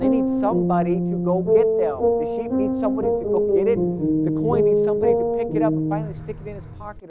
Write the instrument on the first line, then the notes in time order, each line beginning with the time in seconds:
tuba
0.00 C4
0.50 F3
1.45 A3
2.00 A#3
2.50 C4
3.02 A#3
3.23 G#3
3.48 G3
3.75 F3
3.98 D#3
4.51 G#3
5.02 A#3
5.49 D#3